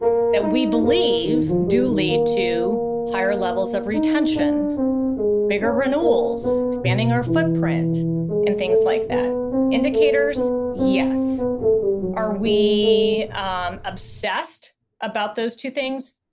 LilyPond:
\new Staff \with { instrumentName = "tuba" } { \time 4/4 \tempo 4 = 145 ais4 dis'4 ais4 dis8 f8 | g8 dis8 ais2.~ | ais4. dis'4 d'4 c'8~ | c'8 gis4 cis'4 ais4 b8~ |
b8 b,4 e2~ e8 | gis4 a4 b4 c'4 | a4 b4 c'4. b8 | a8 g8 fis4 gis4 a4 | }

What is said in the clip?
that we believe do lead to higher levels of retention, bigger renewals, expanding our footprint, and things like that. Indicators, yes. Are we um, obsessed about those two things?